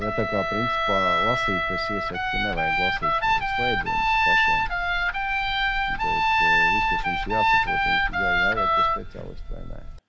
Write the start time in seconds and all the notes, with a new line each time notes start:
0.00 E5
2.13 F#5
2.56 G5
3.02 E5
3.21 A5
3.40 G5
3.85 A5
4.69 F5
5.13 G5
5.98 A5
7.03 G5
7.29 A5
7.66 G5
8.12 F5
8.56 E5